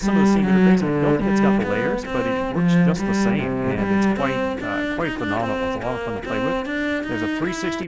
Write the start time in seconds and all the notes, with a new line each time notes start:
0.02 G3
0.42 F#3
0.80 D3
1.20 G3
1.63 B3
2.05 C4
2.55 F3
2.98 G3
3.37 C3
3.77 G3
4.16 C4
4.60 D4
5.01 D#4
5.19 D4
5.40 C4
5.82 A#3
6.25 C4
6.65 D4
7.03 D#4
7.45 E4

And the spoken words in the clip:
some of the same interface. I don't think it's got the layers, but it works just the same, and it's quite uh, quite phenomenal. It's a lot of fun to play with. There's a 360